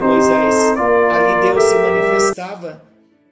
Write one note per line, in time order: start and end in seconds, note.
0.00 0.78 C4
0.00 0.77 D#4
0.00 0.39 G4
0.00 0.75 C5
0.39 0.78 A4
0.75 1.53 A#3
0.75 1.55 F4
0.75 2.33 A#4
0.75 1.53 D5
1.53 1.92 A3
1.53 2.33 G4
1.53 2.33 E5
1.95 2.33 G3